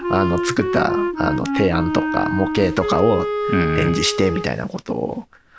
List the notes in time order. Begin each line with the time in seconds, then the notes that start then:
0.00 F4
0.57 F#4
0.85 F4
1.13 D#4
1.40 C#4
1.68 D#4
2.78 G#4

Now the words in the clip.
あの、作った、あの、提案とか模型とかをうん。展示してみたいなことを、